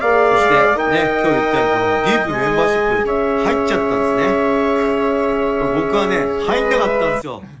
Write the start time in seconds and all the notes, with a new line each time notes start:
0.00 A#3 G#4 D5 F5
0.39 G#3
0.74 D#4 A#4 D#5 G5
2.27 G#3 G#4 G#5
3.03 C#4 C#5 E5
6.45 G#3 B4 D#5
6.83 E5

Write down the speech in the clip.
そしてね今日言ったようにこのディープメンバーシップ入っちゃったんですね。これ僕はね入んなかったんですよ。